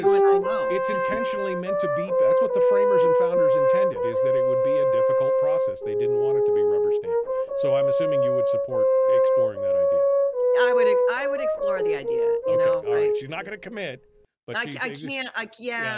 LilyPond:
\new Staff \with { instrumentName = "horn" } { \time 4/4 \tempo 4 = 145 g'4 c''2. | d''4 c''4 b'2 | c''4. b'8 c''2~ | c''2 gis'2~ |
gis'4 ais'8 c''8 cis''2~ | cis''4 c''2 cis''4~ | cis''4 b'2 cis''8 dis''8 | cis''8 gis'8 ais'4 c''4 gis'4 | }